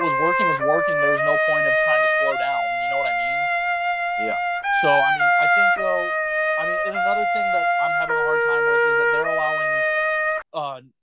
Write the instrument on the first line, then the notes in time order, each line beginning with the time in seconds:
trumpet
0.00 C5
0.59 D5
1.17 D#5
2.31 F5
4.63 G5
5.19 F5
5.77 D#5
6.93 F5
8.08 A#4
9.24 D#5